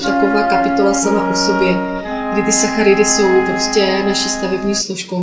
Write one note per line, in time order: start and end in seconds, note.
0.00 2.03 C#4
0.00 1.02 C#4
0.00 1.02 F4
0.00 1.03 F5
1.02 2.03 F#3
1.02 2.03 A#4
1.02 4.82 D#5
2.03 4.82 G#3
2.03 4.82 C4
2.03 4.82 G#4